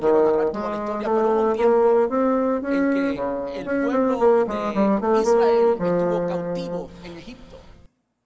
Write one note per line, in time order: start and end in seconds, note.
0.00 0.52 D#3
0.52 1.04 G#3
1.04 1.56 A3
1.57 2.09 A#3
2.09 2.61 C4
2.61 3.14 C#4
3.14 3.64 C#3
3.64 3.90 C#4
3.90 4.17 C4
4.19 4.45 A#3
4.47 4.73 G#3
4.74 5.00 G3
5.00 5.23 A3
5.23 5.76 A#3
5.78 6.84 F3